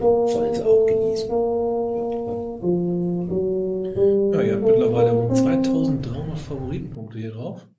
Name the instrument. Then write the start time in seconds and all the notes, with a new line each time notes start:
tuba
0.00 A#3
0.63 A3
1.29 A#3
2.62 F3
3.29 F#3
3.95 G3
4.61 A3
4.95 A#3
5.28 C4